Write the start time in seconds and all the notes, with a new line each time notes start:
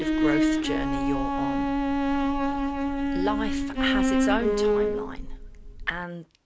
0.00 D#4
0.63 C#4
3.75 C4
4.40 G#3